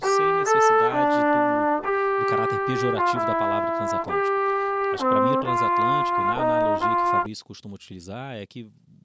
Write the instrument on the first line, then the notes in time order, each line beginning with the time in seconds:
trombone
0.02 G4
0.45 A4
0.91 D4
1.84 G4
2.97 F4
3.16 E4
4.09 G4
4.99 C4
5.45 F4
6.38 D#4
6.80 F4